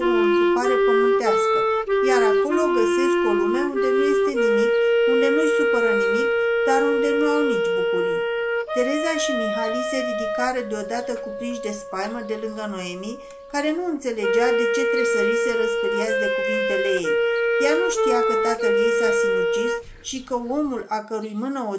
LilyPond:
\new Staff \with { instrumentName = "clarinet" } { \time 4/4 \tempo 4 = 97 f'4 g'4 a'4 g'4 | f'2 g'4 ais'4~ | ais'1~ | ais'2 dis''2~ |
dis''4 cis''2.~ | cis''2. ais'4~ | ais'2 c''4. ais'8~ | ais'4 a'4 ais'2 | }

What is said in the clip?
o întrupare pământească, iar acolo găsesc o lume unde nu este nimic, unde nu-i supără nimic, dar unde nu au nici bucurii. Tereza și Mihali se ridicară deodată cuprinși de spaimă de lângă Noemi, care nu înțelegea de ce tresărise răsperiați de cuvintele ei. Ea nu știa că tatăl ei s-a sinucis și că omul a cărui mână o